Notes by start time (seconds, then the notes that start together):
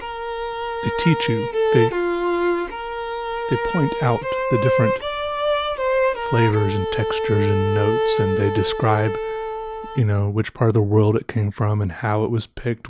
0.00 A#4
1.52 A4
1.91 F4
2.70 A#4
4.22 C5
5.01 D5
5.77 C5
6.14 A#4
6.55 A4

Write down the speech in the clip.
they teach you they they point out the different flavors and textures and notes and they describe you know which part of the world it came from and how it was picked